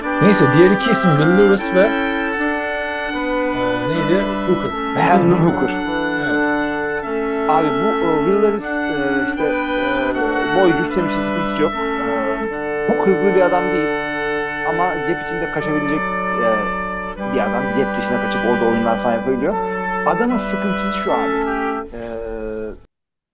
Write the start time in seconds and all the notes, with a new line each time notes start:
0.00 B3 D4 G4 D5
0.76 C4
0.83 E5
1.17 D4 F5
1.57 C#4 E4 A4 G5
2.31 D4 F#5
2.37 D4
3.12 B3 B4
3.93 G3 E5
4.69 A3 C#4 A4
5.08 G3
5.45 F#3 D4 F#5
5.84 E3
6.26 D3
7.01 A3 C#4 E5
8.58 D4 F#5
8.96 C#4
9.36 B3 B4 G5
10.13 A3 F#4 F#5
10.88 G3 B4 E5
11.71 A3 C#4 A4
12.48 D3 D4 F#5
15.59 F#3 D5
17.15 G3 G4 B4
19.49 F#3 A4
20.28 G3 B4 E5
21.06 A3 C#4 A4
21.45 G4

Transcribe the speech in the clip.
Neyse diğer iki isim Will Lewis ve e, neydi? Hooker. Hendon Hooker. Evet. Abi bu e, Will Levis e, işte e, boy cüssemişte sıkıntısı yok. E, çok hızlı bir adam değil. Ama cep içinde kaçabilecek e, bir adam. Cep dışına kaçıp orada oyunlar falan yapabiliyor. Adamın sıkıntısı şu abi. E,